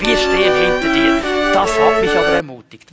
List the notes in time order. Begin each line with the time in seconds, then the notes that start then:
0.00 D4 F#4 D5 A5
0.21 C#4
0.40 B3 G5
0.80 C#4 E4 E5
1.22 D4 F#4 D5 F#5
1.42 G4
1.61 A3 A4 C#5 E5
2.03 D4 D5 F#5
2.24 C#4